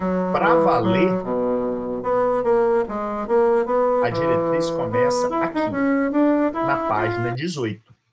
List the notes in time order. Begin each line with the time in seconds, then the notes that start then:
0.00 F#3
0.40 E3
0.83 F#3
1.23 B2
2.02 B3
2.43 A#3
2.88 G#3
3.27 A#3
3.65 B3
4.10 E3
4.90 B3
5.29 E4
5.54 D#4
5.71 C#4
6.11 D4
6.53 E4
6.95 F4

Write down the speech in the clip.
Para valer, a diretriz começa aqui, ó, na página 18.